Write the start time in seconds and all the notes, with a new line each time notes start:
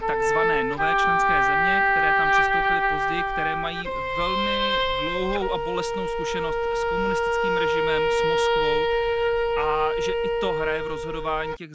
0.00 A4
0.77 G4
3.84 C5
5.41 A#4